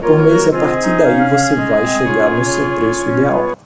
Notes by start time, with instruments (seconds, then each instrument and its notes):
0.00 bassoon A#3, clarinet F4, oboe A#4, flute C#5
0.27 clarinet F#4
0.50 bassoon C4, clarinet F4, oboe G#4, flute D#5
0.79 clarinet D#4
1.04 bassoon C#4, flute F5
1.29 clarinet C#4
1.56 bassoon G#3, flute D#5
1.79 clarinet C4
2.02 bassoon C#3, clarinet F4, flute C#5
3.04 bassoon C#4
3.32 bassoon B3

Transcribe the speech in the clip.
por mês e a partir daí você vai chegar no seu preço ideal,